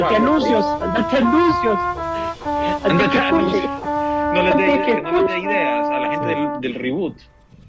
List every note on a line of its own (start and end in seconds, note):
0.00 0.40 F4
0.40 0.79 D4
0.79 1.20 E4
1.23 1.96 F4
1.96 2.36 E4
2.44 2.81 D4
2.81 3.81 C#4
3.84 5.03 D4
5.03 5.43 E4
5.43 6.63 D4